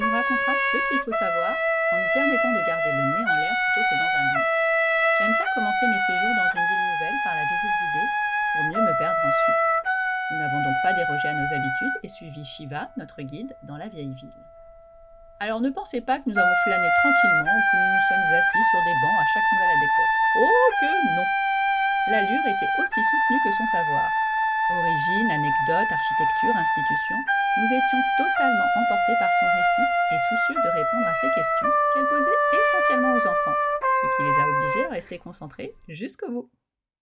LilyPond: \new Staff \with { instrumentName = "trumpet" } { \time 4/4 \tempo 4 = 55 cis''4 e''2 fis''4 | e''4 fis''4 gis''2 | e''4 fis''2 e''4~ | e''2. f''4 |
g''4 a''2 g''4~ | g''4 a''2.~ | a''4 g''4 f''2 | e''4 d''2 c''4 | }